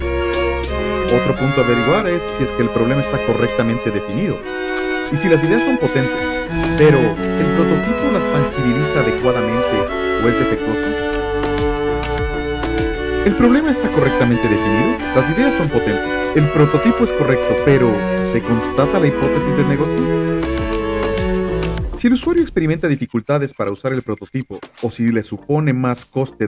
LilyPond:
<<
  \new Staff \with { instrumentName = "violin" } { \time 4/4 \tempo 4 = 88 cis''4 dis''4 f''4 dis''4~ | dis''2~ dis''8 fis''4 gis''8~ | gis''8 fis''4 gis''4 e''4.~ | e''8 fis''4 d''4 e''4 fis''8~ |
fis''1~ | fis''8 g''8 a''4 g''4 fis''4 | e''4 d''4 cis''4 b'4~ | b'2 cis''2 | }
  \new Staff \with { instrumentName = "violin" } { \time 4/4 ais'4 c''4 cis''4 c''4~ | c''2~ c''8 b'4.~ | b'2~ b'8 a'4 b'8~ | b'8 cis''4 b'4 a'4.~ |
a'1 | b'4 cis''4 b'4 a'8 b'8 | cis''4 b'4 ais'4 fis'4 | e'8 fis'8 gis'4 a'2 | }
  \new Staff \with { instrumentName = "viola" } { \time 4/4 f'4 fis'4 gis'2~ | gis'2~ gis'8 fis'4 e'8~ | e'8 dis'4 e'8 dis'8 cis'4 b8~ | b8 fis'4. g'8 fis'8 e'8 d'8~ |
d'2~ d'8 e'8 fis'8 e'8 | d'4 e'4 d'8 e'8 fis'4~ | fis'2. d'8 cis'8 | b4 e'2 fis'4 | }
  \new Staff \with { instrumentName = "cello" } { \time 4/4 ais4 gis8 fis8 cis4 gis4~ | gis2~ gis8 dis'4 e'8~ | e'8 b4 e4 fis4 gis8~ | gis8 a4 b4 cis'4 d'8~ |
d'8 d2~ d8 d'8 cis'8 | b4 a4 b8 cis'8 d'4 | ais4 b4 fis4 b8 a8 | gis8 fis8 e4 a8 gis8 fis8 e8 | }
>>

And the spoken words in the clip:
Otro punto a averiguar es si es que el problema está correctamente definido y si las ideas son potentes, pero ¿el prototipo las tangibiliza adecuadamente o es defectuoso? ¿El problema está correctamente definido? Las ideas son potentes. El prototipo es correcto, pero ¿se constata la hipótesis del negocio? Si el usuario experimenta dificultades para usar el prototipo o si le supone más coste